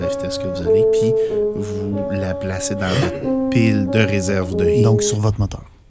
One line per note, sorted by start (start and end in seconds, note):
0.00 0.63 C#4
0.64 1.28 A3
1.29 1.92 G#3
1.92 3.21 C#4
3.23 3.86 C4
3.86 4.50 C#4
4.52 5.14 G#3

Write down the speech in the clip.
la vitesse que vous allez, puis vous la placez dans votre pile de réserve de heat. Donc, Donc sur votre moteur.